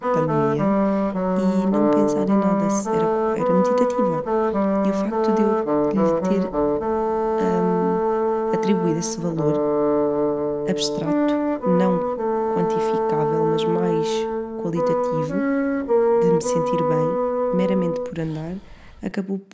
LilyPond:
\new Staff \with { instrumentName = "bassoon" } { \time 4/4 \tempo 4 = 106 b8 a8 g4 fis4 d4 | g4 a4 b4. a8 | g4 a4 d8 e8 fis8 d8 | a1~ |
a8 d2. d'8~ | d'8 b4 a2~ a8~ | a2 b4 cis'4 | ais4 b2. | }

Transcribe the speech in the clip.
pandemia e não pensar em nada, era, era meditativa. E o facto de eu lhe ter um, atribuído esse valor abstrato, não quantificável, mas mais qualitativo, de me sentir bem, meramente por andar, acabou